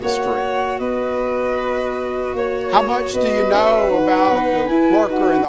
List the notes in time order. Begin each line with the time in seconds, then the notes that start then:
0.00 A#3 F#4 C#5 F#5
0.78 B3 B4 D#5
2.33 A#3 C#5
3.13 B3 B4 D#5
3.51 C#4 E5
3.89 D#4 F#5
4.31 B3 D#4
4.65 E4 G#5
5.05 D#4 F#4 F#5